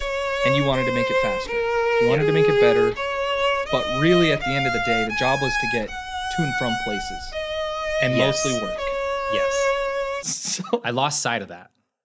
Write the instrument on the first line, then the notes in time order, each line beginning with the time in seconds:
violin
0.00 C#5
0.72 C5
1.47 A#4
2.20 G#4
2.96 C#5
3.66 D#5
4.40 F5
5.09 G#5
5.87 F#5
7.32 D#5
8.78 C#5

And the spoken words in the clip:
and you wanted to make it faster. You wanted Yeah. to make it better, but really at the end of the day, the job was to get to and from places and Yes. mostly work. yes. So I lost sight of that.